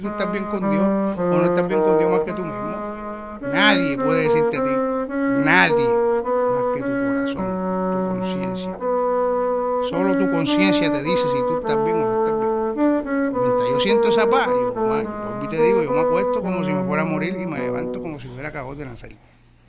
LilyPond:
\new Staff \with { instrumentName = "bassoon" } { \time 4/4 \tempo 4 = 106 gis4 g4 f4 dis4 | gis2 cis'4 c'8 ais8 | c'4 cis'4 ais4 b4 | cis'4 fis2~ fis8 b8~ |
b4. cis'4 d'4 b8~ | b8 a2 d'8 cis'8 b8~ | b8 ais4 b8 a8 gis4 ais8 | b4 fis2 b,4 | }